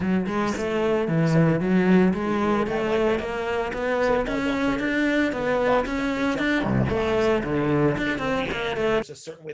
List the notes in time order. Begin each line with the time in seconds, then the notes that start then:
0.00 F#3
0.26 G#3
0.57 A3
1.08 E3
1.60 F#3
2.13 G#3
2.67 A3
3.19 A#3
3.73 B3
4.27 C#4
4.79 D4
5.32 B3
5.85 C#4
6.38 D4
6.63 C2
6.89 A3
7.43 D3
7.97 D4
8.18 C4
8.51 A#3
8.76 A3